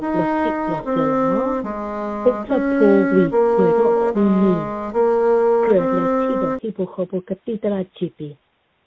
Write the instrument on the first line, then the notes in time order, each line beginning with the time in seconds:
bassoon
0.00 D#4
0.84 C4
1.63 G#3
2.47 C#4
3.31 A#3
4.14 G#3
4.93 A#3
5.76 C4